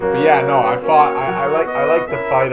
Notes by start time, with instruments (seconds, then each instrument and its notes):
0.00 tuba F#3, trombone A#3, horn C#4, trumpet F#4
0.61 trombone B3
0.81 tuba A#3, trombone C#4, horn F#4, trumpet C#5
1.23 tuba F#3, trombone F#4, horn A#4
1.64 tuba B3, horn B4, trumpet D#5
2.06 tuba C#4, trombone E4, horn A#4, trumpet E5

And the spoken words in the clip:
But yeah, no, I fought. I, I like. I like to fight.